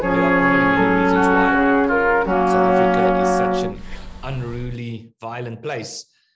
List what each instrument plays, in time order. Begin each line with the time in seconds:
0.00 bassoon F3, clarinet C#4, oboe G#4, flute C#5
0.76 bassoon F#3, flute A4
1.14 oboe F#4
1.51 bassoon C#3, flute G#4
1.87 oboe F4, flute A#4
2.25 bassoon F#3, clarinet A#3, oboe C#4, flute F#4